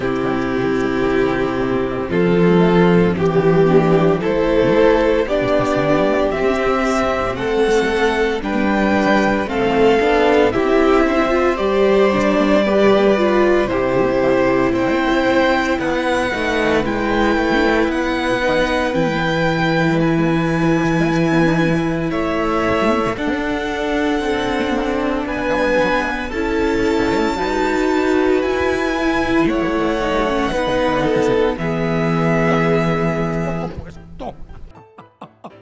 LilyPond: <<
  \new Staff \with { instrumentName = "violin" } { \time 4/4 \tempo 4 = 57 g'2 a'4 g'4 | c''4 d''4 e''4 fis''4 | g''4 f''4 e''4 d''4~ | d''4 c''4 g''4 fis''4 |
g''4 fis''4 g''4 gis''4~ | gis''4 e''4 fis''2 | gis''4 a''2 gis''4 | fis''2 e''2 | }
  \new Staff \with { instrumentName = "violin" } { \time 4/4 e'2 f'4 g'4 | a'4 g'2 a'4 | b'4 a'4 g'8 c''4. | b'4 g'4 c''4 b'4~ |
b'1~ | b'4 cis''4 a'2 | b'4 a'4 b'2 | cis''4 b'8 a'8 gis'2 | }
  \new Staff \with { instrumentName = "viola" } { \time 4/4 c'2.~ c'8 d'8 | e'4 d'4 c'2 | d'4 c'8 d'8 e'8. f'16 g'8 d'8 | g'8 f'8 e'2~ e'8 dis'8 |
e'4. dis'8 e'2~ | e'2 d'2~ | d'4 e'4 fis'4. e'8~ | e'8 dis'16 cis'16 dis'4 b2 | }
  \new Staff \with { instrumentName = "cello" } { \time 4/4 c2 f4 e4 | a4 b4 c'4 a4 | g4 a8 b8 c'4 g4~ | g4 c4 c'4 b8 a8 |
gis8 a8 b4 e2~ | e4 a4 d'4 c'4 | b4 cis'4 dis'4 e'4 | a4 b4 e2 | }
>>